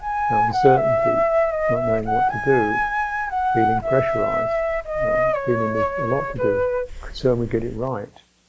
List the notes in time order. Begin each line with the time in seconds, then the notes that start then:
0.00 G#5
0.52 F#5
0.76 E5
1.51 D#5
1.75 E5
2.05 F#5
2.29 G#5
3.29 F#5
3.81 E5
4.84 D#5
5.33 C#5
6.37 B4